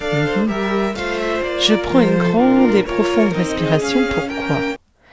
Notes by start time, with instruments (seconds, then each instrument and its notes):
0.00 cello D4, viola A4, violin D5 F5
0.25 violin C5
0.45 cello G3, viola G4, violin A#4 E5
0.93 cello A3, viola F4, violin C5 F5
1.18 violin E5
1.42 cello A#3, violin D5
1.68 violin A#4
1.91 cello F3, violin C5
2.16 violin A4
2.36 cello A#2, viola D4, violin F4 A#4
2.85 cello A#3, viola F4, violin A#4 C#5
3.30 cello C4, viola D#4, violin D#5
3.57 violin G#4
3.79 viola C#4, cello C#4, violin F5
4.04 viola C4
4.16 viola C#4
4.27 cello A#3, violin A#4 G5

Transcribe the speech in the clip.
Mhm. Je prends une grande et profonde respiration. Pourquoi?